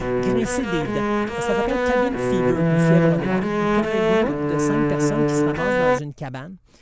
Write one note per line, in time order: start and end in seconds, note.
0.00 0.43 B2
0.44 0.64 B3
0.64 0.85 A#3
0.86 1.28 G#3
1.28 1.69 A#3
1.69 2.12 B3
2.14 2.54 B2
2.54 3.19 E3
3.25 3.42 F#3
3.42 3.84 G#3
3.84 4.26 A3
4.27 5.55 D3
5.56 5.99 B3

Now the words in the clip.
grincer des dents. Ça s'appelle Cabin Fever ou Fièvre Noire, où tu as un groupe de cinq personnes qui se ramassent dans une cabane.